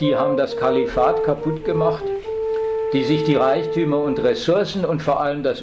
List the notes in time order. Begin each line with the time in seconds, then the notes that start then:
0.00 C5
0.48 A#4
0.92 A4
1.38 A#4
1.60 A4
1.99 G4
2.24 A4